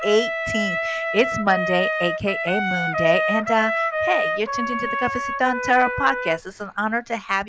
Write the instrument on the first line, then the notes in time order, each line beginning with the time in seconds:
trumpet
0.00 E5
1.46 D#5
2.26 E5
2.47 F#5
2.93 D#5
3.45 E5
3.91 D#5
4.46 C#5
5.43 B4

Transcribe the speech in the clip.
18th. It's Monday, aka Moon Day. And uh, hey, you're tuned into the Cafecito Tarot podcast. It's an honor to have